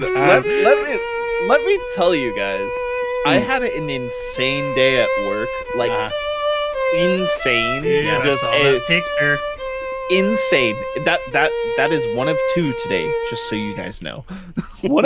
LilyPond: \new Staff \with { instrumentName = "violin" } { \time 4/4 \tempo 4 = 138 fis'4 gis'4 ais'2 | b'1~ | b'2 c''2~ | c''4 b'4 d''4. c''8~ |
c''8 d''8 e''4 a'8 b'8 cis''4 | d''2 c''2~ | c''2 ais'2 | c''4 ais'2. | }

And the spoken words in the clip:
good time. let, let me let me tell you guys. I Mm. had an insane day at work. Like Uh, insane. Dude, Yeah, I just saw a- that picture. Insane. That that that is one of two today, just so you guys know. one